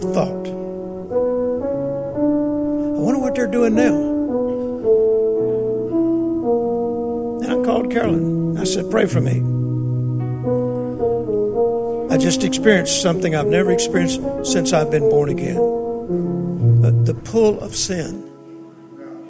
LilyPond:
\new Staff \with { instrumentName = "tuba" } { \time 4/4 \tempo 4 = 112 fis2 b4 cis'4 | d'2 cis'4 d'4 | b4 a2 e'4 | ais2 b4 e4 |
fis4 b,2~ b,8 b8~ | b8 ais8 gis8 ais4 c'4 cis'8~ | cis'8 fis8 gis8 ais8 c'8 cis'8 c'8 ais8 | a8 f8 ais4 f4 ais,4 | }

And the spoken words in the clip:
thought. I wonder what they're doing now. And I called Carolyn. I said, Pray for me. I just experienced something I've never experienced since I've been born again uh, the pull of sin.